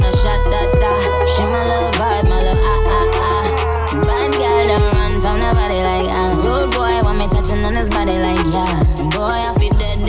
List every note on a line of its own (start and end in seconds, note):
0.00 1.97 B4
2.00 3.93 A4
3.93 4.91 G#4
4.91 7.86 F#4
7.88 8.86 E4